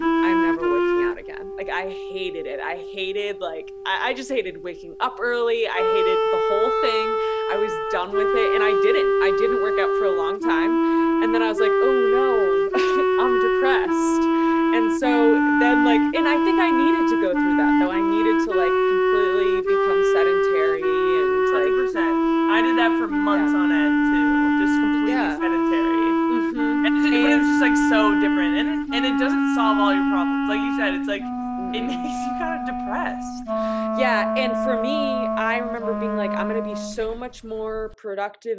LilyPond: \new Staff \with { instrumentName = "clarinet" } { \time 4/4 \tempo 4 = 52 e'8 f'8 g'2.~ | g'4 a'2 g'4~ | g'4 e'4 g'4 fis'4 | e'4 d'4 e'4 d'8 e'8 |
fis'4 g'4 fis'4 e'4 | d'2 e'4 d'4~ | d'4 cis'2 b4~ | b4 a2 gis4 | }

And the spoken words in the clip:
I'm never working out again. Like I hated it. I hated like I, I, just hated waking up early. I hated the whole thing. I was done with it. And I didn't. I didn't work out for a long time. And then I was like, oh no, I'm depressed. And so then like, and I think I needed to go through that though. I needed to like completely become sedentary and 100%. like I did that for months yeah. on end too, just completely yeah. sedentary. Mm-hmm. And, but it was just like so different, and it, and it doesn't solve all your problems. Like you said, it's like Mm-mm. it makes you kind of depressed. Yeah. And for me, I remember being like, I'm going to be so much more productive